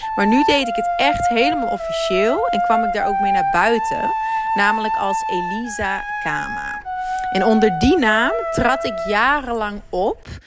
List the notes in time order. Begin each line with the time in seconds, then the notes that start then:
0.00 A5
0.60 F5
1.78 E5
2.35 F5
2.97 G5
3.56 A5
5.63 G#5
6.83 F#5
8.00 E5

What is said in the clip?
Maar nu deed ik het echt helemaal officieel en kwam ik daar ook mee naar buiten. Namelijk als Elisa Kama. En onder die naam trad ik jarenlang op